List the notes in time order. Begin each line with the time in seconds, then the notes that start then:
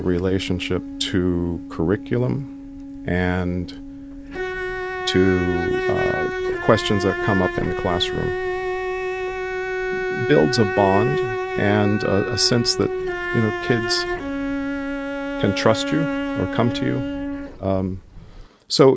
0.00 C#4
4.34 F#4
6.54 F4
7.64 F#4
13.08 F4
14.19 C#4